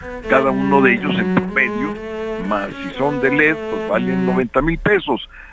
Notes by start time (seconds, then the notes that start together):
0.01 B3
0.23 A3
0.46 G3
0.99 F#3
1.48 G#3
1.96 A3
2.45 D4
2.71 C#4
2.94 B3
3.44 A3
3.92 F#3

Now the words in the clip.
cada uno de ellos en promedio, más si son de LED, pues valen 90 mil pesos.